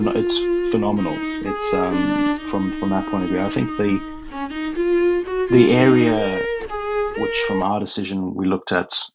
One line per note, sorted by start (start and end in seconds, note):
0.01 0.97 F4
0.97 1.44 D#4
1.45 1.91 G#4
1.91 2.38 D4
2.38 4.29 D#4
4.31 4.50 C#4
4.50 4.74 D#4
4.75 5.23 F4
5.26 5.48 F#4
5.48 5.71 F4
5.71 6.16 D#4
6.16 6.64 A#4
6.69 7.15 G#4
7.15 7.62 A#4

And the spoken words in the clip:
it's phenomenal. It's um, from from that point of view. I think the the area which, from our decision, we looked at